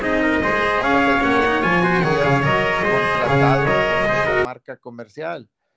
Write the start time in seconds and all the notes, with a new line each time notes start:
0.00 C4 D#4 G#4 D#5
0.21 A#4
0.42 G#3 G#4 C5
0.81 C#4 C#5 F5
1.20 A#3 C#4 F#5
1.45 D#4
1.61 F3 F4 G#5
1.82 F#4 C5
2.01 D#3 G#4 C#5 F#5
2.23 C#3 F5
2.42 F#3 A#4 D#5
2.83 G#3 G#4 C5
3.24 C#3 C#5 F5
3.48 F#5
3.65 F#3 A#4 D#5
4.03 G#3 G#4 C5
4.26 F#4 A#4